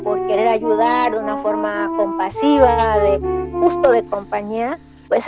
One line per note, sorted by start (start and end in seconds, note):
0.00 0.57 F#4
0.57 1.16 D#4
1.16 1.45 C#4
1.45 1.71 D#4
1.71 2.29 E4
2.33 2.89 A4
2.89 3.18 G#4
3.18 3.47 F#4
3.47 4.05 F4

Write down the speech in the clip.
por querer ayudar de una forma compasiva, de justo de compañía, pues